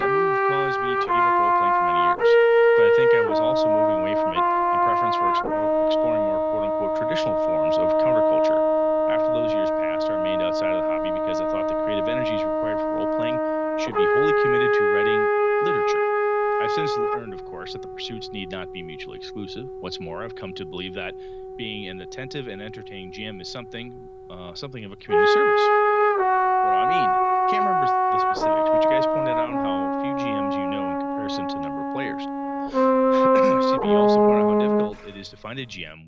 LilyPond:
\new Staff \with { instrumentName = "trombone" } { \time 4/4 \tempo 4 = 55 g'4 f'4 ais'4 dis'4 | f'4 dis'2.~ | dis'1~ | dis'8. gis'2. fis'16~ |
fis'1~ | fis'2. gis'4 | fis'2 dis'4 cis'4~ | cis'2 c'4 gis4 | }